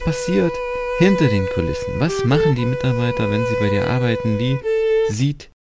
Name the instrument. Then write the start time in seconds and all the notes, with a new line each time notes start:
violin
0.00 B4
2.06 G4
2.30 A4
2.56 B4
4.62 A4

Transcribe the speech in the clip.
passiert, hinter den Kulissen. Was machen die Mitarbeiter, wenn sie bei dir arbeiten? Wie sieht